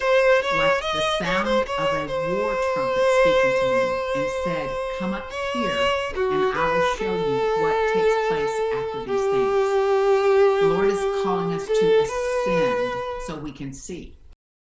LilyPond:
\new Staff \with { instrumentName = "violin" } { \time 4/4 \tempo 4 = 144 c''4 cis''4 dis''4 cis''8 c''8 | cis''4 c''2.~ | c''1~ | c''8. cis''2 fis'4 b'16~ |
b'8. a'2.~ a'16~ | a'4.~ a'16 g'2~ g'16~ | g'1 | a'4 b'2. | }